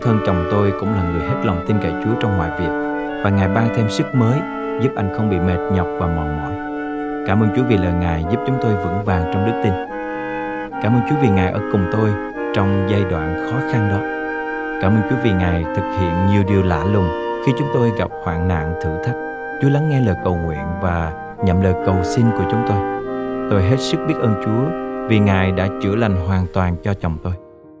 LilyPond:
<<
  \new Staff \with { instrumentName = "flute" } { \time 4/4 \tempo 4 = 73 d''4 e''4 fis''2 | e''2 fis''2~ | fis''2 f''4 fis''4 | gis''4 g''4 gis''2 |
g''2. a''4 | ais''2 g''2~ | g''2 f''4 g''4 | dis''1 | }
  \new Staff \with { instrumentName = "clarinet" } { \time 4/4 a'2.~ a'8 b'16 cis''16 | b'4 a'2.~ | a'2 gis'4 cis''4 | b'4 ais'4 gis'4 ais'4~ |
ais'2. c''4 | d''2 ais'2~ | ais'2~ ais'8 gis'8 g'4~ | g'1 | }
  \new Staff \with { instrumentName = "clarinet" } { \time 4/4 fis'4 cis'4 d'2~ | d'4 cis'4 d'2~ | d'2. cis'4 | dis'4 cis'4 dis'4 f'4 |
dis'1 | f'2 dis'2~ | dis'2~ dis'8 d'4. | c'1 | }
  \new Staff \with { instrumentName = "bassoon" } { \time 4/4 d'4 a8 g8 fis8 e8 d4 | g4 a4 d2~ | d4 d'4 b4 ais4 | gis4 ais4 c'4 d'4 |
dis'2 d'4 c'4 | ais2 dis2~ | dis8 f8 g8 gis8 ais4 b4 | c'1 | }
>>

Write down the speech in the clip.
thân chồng tôi cũng là người hết lòng tin cậy Chúa trong mọi việc và Ngài ban thêm sức mới, giúp anh không bị mệt nhọc và mòn mỏi. Cảm ơn Chúa vì lời Ngài giúp chúng tôi vững vàng trong đức tin. Cảm ơn Chúa vì Ngài ở cùng tôi trong giai đoạn khó khăn đó. Cảm ơn Chúa vì Ngài thực hiện nhiều điều lạ lùng khi chúng tôi gặp hoạn nạn thử thách. Chúa lắng nghe lời cầu nguyện và nhậm lời cầu xin của chúng tôi. Tôi hết sức biết ơn Chúa vì Ngài đã chữa lành hoàn toàn cho chồng tôi.